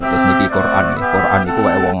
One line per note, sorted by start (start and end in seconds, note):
0.00 0.49 C3
0.00 0.49 C4
0.00 0.50 G4
0.00 0.48 E5
0.48 0.98 A3
0.48 0.94 C4
0.48 0.99 F#4
0.48 0.96 D5
0.94 1.43 B3
0.94 1.45 B3
0.94 1.46 G4
0.94 1.44 E5
1.44 1.94 A3
1.44 1.93 C4
1.44 1.94 A4
1.44 1.93 F#5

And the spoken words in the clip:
terus niki Quran nggih Quran niku wae wong